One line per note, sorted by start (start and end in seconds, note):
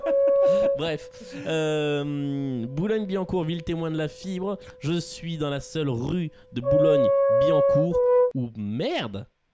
0.00 0.81 C#5
0.81 6.62 B4
6.62 7.87 C#5
7.90 8.31 B4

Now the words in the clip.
Bref, euh, Boulogne-Billancourt, ville témoin de la fibre. Je suis dans la seule rue de Boulogne-Billancourt où merde,